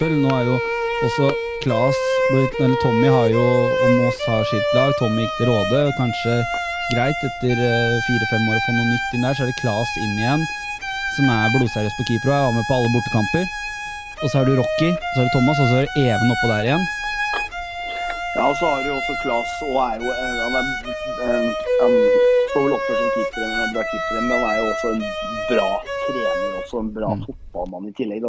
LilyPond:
\new Staff \with { instrumentName = "violin" } { \time 4/4 \tempo 4 = 72 ais'2 c''4 ais'4 | c''4 d''4 dis''4 f''4~ | f''4 g''2 gis''4~ | gis''4 g''4 gis''2~ |
gis''4 dis''4 f''4 fis''4 | gis''4 f''2. | fis''4 dis''4 b'4 cis''4 | fis''8 e''4. dis''4 cis''4 | }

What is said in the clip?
Nå er jo også Klas Eller Tommy har jo, om oss har skilt lag, Tommy gikk til Råde. Kanskje greit etter eh, fire-fem år å få noe nytt inn der, så er det Klas inn igjen, som er blodseriøs på keeper og er med på alle bortekamper. Og så har du Rocky, så har du Thomas, og så er det Even oppå der igjen. Ja, og så har du også Klas, og er jo han, er, han står vel oppført som keepertrener, en bra keepertrener, men han er jo også en bra trener, også en bra Mm. fotballmann i tillegg.